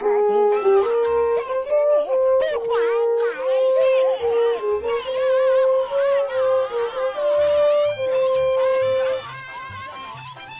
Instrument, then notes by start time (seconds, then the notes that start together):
horn
0.01 G#4
0.62 G4
0.82 A#4
1.46 C5
1.69 D5
2.07 C5
2.51 A#4
3.36 C5
4.19 A#4
4.59 G#4
4.81 A#4
5.05 C5
5.88 C#5
6.28 C5
6.70 A#4
6.92 C5
7.15 D5
7.97 C5